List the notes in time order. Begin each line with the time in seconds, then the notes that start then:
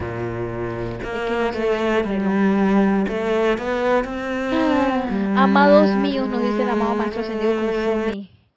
0.00 A#2
1.04 A#3
1.53 A3
2.04 G3
3.07 A3
3.57 B3
4.04 C4
5.08 G3
6.10 G#3
7.12 A3